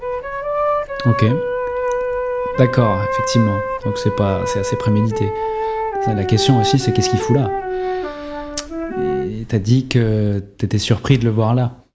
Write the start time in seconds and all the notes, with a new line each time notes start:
0.00 B4
0.22 C#5
0.42 D5
0.88 C#5
1.27 B4
2.53 C5
3.81 B4
5.10 A4
5.92 G4
6.12 F#4
6.34 G4
6.78 F#4
7.19 A4
7.41 G4
7.61 F#4
8.03 D4
8.69 E4
8.90 F#4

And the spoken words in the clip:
Ok. D'accord, effectivement. Donc c'est pas, c'est assez prémédité. La question aussi, c'est qu'est-ce qu'il fout là? T'as dit que t'étais surpris de le voir là.